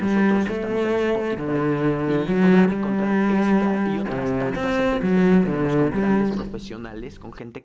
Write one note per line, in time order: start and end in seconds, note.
0.00 0.45 G3
0.48 1.37 A3
1.37 2.26 D3
2.26 2.68 F#3
2.68 4.05 G3
4.08 4.54 C3
4.55 5.00 C4
5.01 5.46 F#3
5.46 5.92 D3
5.92 6.38 G3